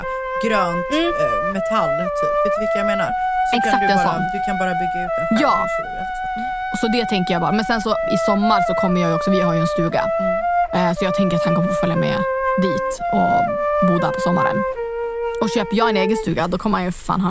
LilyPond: \new Staff \with { instrumentName = "flute" } { \time 4/4 \tempo 4 = 118 c''2 d''4 e''4 | d''4 e''4 fis''4 g''4 | fis''2 e''4. fis''8~ | fis''2.~ fis''8 e''8~ |
e''8 f''8 e''8 d''2 e''8~ | e''8 f''8 e''8 d''2 c''8~ | c''4. f''4 d''4 c''8~ | c''4 ais'2 a'4 | }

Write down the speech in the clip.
jag, grönt Mm. eh, metall typ. Vet du vilka jag menar? Så Exakt kan du, bara, du kan bara bygga ut den själv. Ja. ska. Mm. Och Så det tänker jag bara. Men sen så i sommar så kommer jag ju också, vi har ju en stuga. Eh, Så jag tänker att han kommer få följa med dit och bo där på sommaren. Och köper jag en egen stuga då kommer han ju fan ha